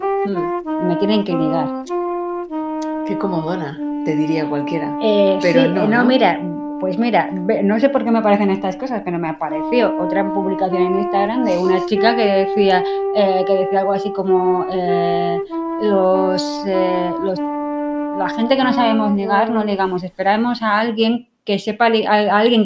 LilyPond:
\new Staff \with { instrumentName = "saxophone" } { \time 4/4 \tempo 4 = 97 g'8 f'8 dis'4 c'4 f'4 | dis'2 d'2~ | d'1~ | d'2.~ d'16 dis'8.~ |
dis'4~ dis'16 f'4 dis'8 f'8 g'8.~ | g'2. fis'4 | g'4 e'4 d'4 e'4 | d'2 cis'4 a4 | }